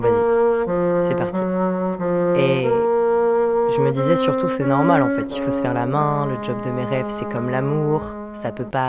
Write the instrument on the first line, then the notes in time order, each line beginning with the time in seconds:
bassoon
0.01 A#3
0.66 F3
1.32 F#3
1.98 F3
2.62 A#3
3.95 C4
4.59 C#4
5.29 C#3
5.94 G#3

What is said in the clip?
vas-y, c'est parti. Et je me disais surtout, c'est normal, en fait, il faut se faire la main, le job de mes rêves, c'est comme l'amour, ça peut pas